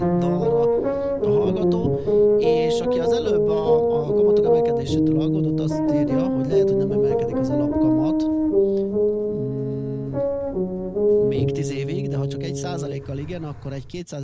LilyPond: \new Staff \with { instrumentName = "tuba" } { \time 4/4 \tempo 4 = 148 f4 ais4 cis'4 gis8 fis8 | f8 cis8 gis4 ais4 b8 ais8 | gis4 ais4 gis4 ais4 | dis2 dis'8 d'8 c'4 |
g4 gis8 ais8 c'8 d'8 dis'4~ | dis'4 g4 gis2~ | gis4 cis'4 fis4 gis4 | cis1 | }